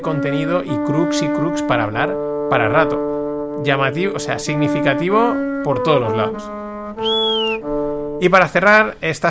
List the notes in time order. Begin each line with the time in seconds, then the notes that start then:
0.00 C#4
0.66 D4
1.90 D3
4.44 D4
5.05 C#4
5.69 B3
6.01 A3
6.31 G#3
6.95 A3
7.60 D3